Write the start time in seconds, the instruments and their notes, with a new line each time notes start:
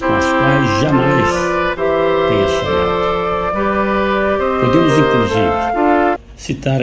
0.00 bassoon C4, clarinet E4, oboe G4, flute C5
0.85 bassoon F3, clarinet F4, oboe A4
1.30 oboe B4, flute D5
1.75 bassoon E3, clarinet G4, oboe C5, flute E5
2.63 bassoon F3, clarinet A4, flute D5
3.53 bassoon G3, clarinet G4, oboe B4
4.38 bassoon C4, oboe C5, flute D#5
4.87 bassoon A#3
5.27 bassoon A3, clarinet A4, flute F5
5.73 bassoon D4, clarinet F4, oboe A4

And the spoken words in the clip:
com as quais jamais tenha sonhado. Podemos, inclusive, citar